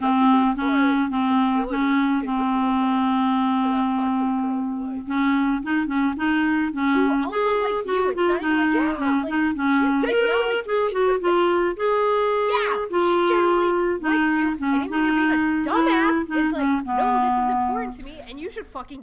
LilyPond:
\new Staff \with { instrumentName = "clarinet" } { \time 4/4 \tempo 4 = 107 c'4 cis'4 c'4 cis'4 | c'1~ | c'4 cis'4 dis'8 cis'8 dis'4 | cis'4 gis'4 fis'8 f'8 dis'4 |
cis'8 dis'8 cis'4 ais'4 gis'8 fis'8 | f'4 gis'2 f'4~ | f'4 dis'4 cis'8 dis'4. | e'4 dis'8 cis'8 b2 | }